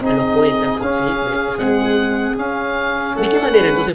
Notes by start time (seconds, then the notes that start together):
0.00 C4 D#4 G#4 D#5
0.80 C#4 F5
1.58 G#3 C4 F#5
2.35 C#4 F5
3.14 A3 A4 F#5
3.51 G#3 B4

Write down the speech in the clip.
a los poetas de esa República. ¿De qué manera entonces